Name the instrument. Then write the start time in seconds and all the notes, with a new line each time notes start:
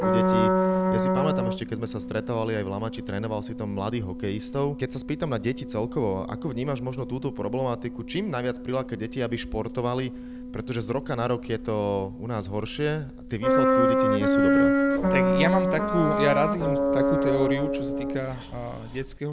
bassoon
0.00 F#3
1.58 B3
13.41 C4
14.19 C#4
15.02 F#3
15.76 G#3
16.59 C#3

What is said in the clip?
u detí. Ja si pamätám ešte, keď sme sa stretávali aj v Lamači, trénoval si tam mladých hokejistov. Keď sa spýtam na deti celkovo, ako vnímaš možno túto problematiku, čím najviac priláka deti, aby športovali, pretože z roka na rok je to u nás horšie a tie výsledky u detí nie sú dobré. Tak ja mám takú, ja razím takú teóriu, čo sa týka uh, detského